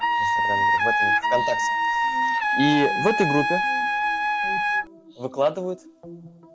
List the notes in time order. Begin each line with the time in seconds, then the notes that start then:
0.00 A#5
0.79 G#5
1.22 A#5
2.40 G#5